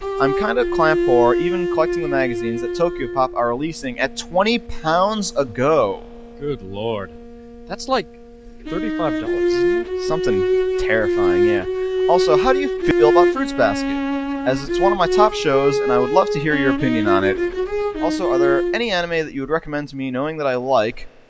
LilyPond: \new Staff \with { instrumentName = "viola" } { \time 4/4 \tempo 4 = 102 g'4 f'2.~ | f'2 ais2~ | ais1~ | ais2~ ais8. dis'4 f'16~ |
f'8. fis'2 f'4 fis'16~ | fis'4.~ fis'16 f'4 cis'4~ cis'16~ | cis'4 f'8 fis'8 gis'2 | cis'8 dis'8 f'16 fis'16 f'16 fis'16 gis'8 dis'8 f'4 | }